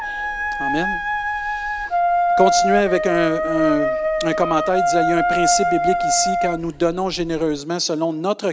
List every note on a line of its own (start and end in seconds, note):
0.00 1.87 G#5
1.89 2.83 F5
2.84 4.71 D#5
4.71 6.59 F5